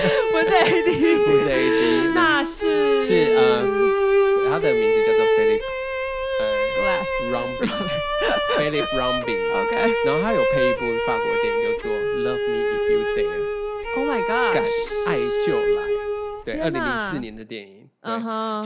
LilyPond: \new Staff \with { instrumentName = "violin" } { \time 4/4 \tempo 4 = 117 a'2 gis'4 e'4~ | e'4 gis'4 a'4 g'4~ | g'4 a'2 c''4~ | c''2. d''4~ |
d''4 dis''4 ais'2 | c''4 ais'2 gis'4~ | gis'2. ais'4~ | ais'4 gis'2. | }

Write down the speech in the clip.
不是 A.D. 不是 A.D. 那是是呃，他的名字叫做 Philip 呃 Glass Rumby，Philip Rumby。OK，然后他有配一部法国电影叫做 Love Me If You Dare。Oh my God，敢 爱就来，对，二零零四年的电影，对，uh.